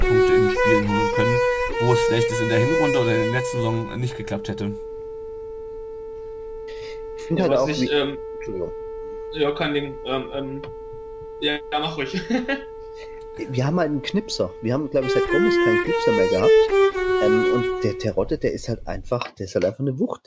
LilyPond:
\new Staff \with { instrumentName = "violin" } { \time 4/4 \tempo 4 = 106 fis'4 b'8 ais'8 b'4 ais'4 | b'2. a'4~ | a'1~ | a'1~ |
a'1~ | a'1~ | a'2~ a'8 g'8 f'4 | ais'4 a'8 g'8 fis'2 | }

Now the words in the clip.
Punkte in Spielen holen können, wo es vielleicht in der Hinrunde oder in der letzten Saison nicht geklappt hätte. Ich finde halt auch. Ich, wie, ähm, Entschuldigung. Ja, kein Ding. Ähm, ähm, ja, mach ruhig. wir haben halt einen Knipser. Wir haben, glaube ich, seit Gomez keinen Knipser mehr gehabt. Ähm, und der Terotte, der ist halt einfach, der ist halt einfach eine Wucht.